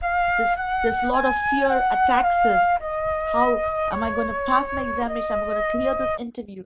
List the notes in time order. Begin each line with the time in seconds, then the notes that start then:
0.01 F5
0.56 F#5
1.12 G#5
1.67 F#5
2.23 F5
2.79 D#5
3.92 C#5
5.06 D#5